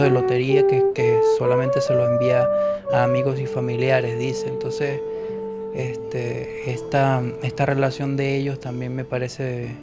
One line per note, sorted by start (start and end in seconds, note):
0.00 0.45 F#4
0.48 0.95 G4
0.96 1.40 A4
1.40 1.63 B4
1.63 1.86 C#5
1.86 2.80 D5
2.83 3.29 C#5
3.29 9.39 A4